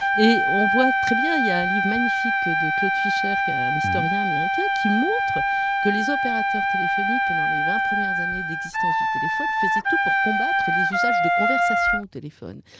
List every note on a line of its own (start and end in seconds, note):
0.00 8.73 G5
8.73 9.82 A5
9.84 10.92 G5
10.92 12.01 F5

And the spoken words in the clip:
Et on voit très bien, il y a un livre magnifique de Claude Fischer, qui est un historien hmm. américain, qui montre que les opérateurs téléphoniques, pendant les 20 premières années d'existence du téléphone, faisaient tout pour combattre les usages de conversation au téléphone,